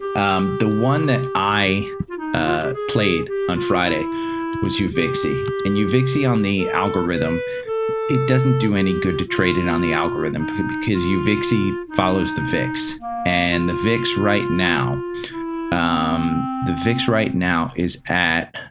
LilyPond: \new Staff \with { instrumentName = "clarinet" } { \time 4/4 \tempo 4 = 110 g'2.~ g'8. f'16 | dis'8 f'16 g'16 gis'4 g'8 f'8 e'4~ | e'4 g'2. | a'4 b'4 a'2 |
g'4 f'2 dis'4 | f'4.~ f'16 dis'2 ais16~ | ais8. f'2.~ f'16 | e'4 c'2. | }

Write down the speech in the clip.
Um, the one that I uh, played on Friday was Uvixi. And Uvixi on the algorithm, it doesn't do any good to trade it on the algorithm because Uvixi follows the VIX. And the VIX right now, um, the VIX right now is at